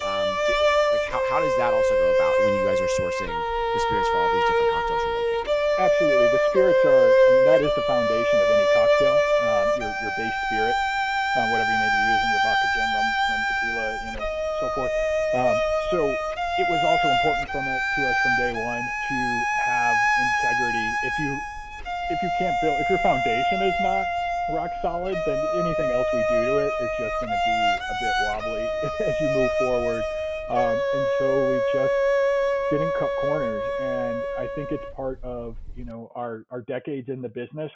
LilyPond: \new Staff \with { instrumentName = "violin" } { \time 4/4 \tempo 4 = 55 d''4 c''2 ais'4~ | ais'4 d''4 c''4 d''4~ | d''4 g''2.~ | g''4 dis''2 f''4 |
g''4 gis''2. | f''2. dis''4~ | dis''4 f''8 fis''8 dis''2 | cis''1 | }